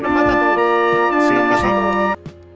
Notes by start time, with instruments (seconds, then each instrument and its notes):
0.00 bassoon D4, horn F4, saxophone D5, trumpet A5
0.55 bassoon A#3, trumpet A#5
1.10 bassoon D4, trumpet A5
1.61 bassoon G3, trumpet A#5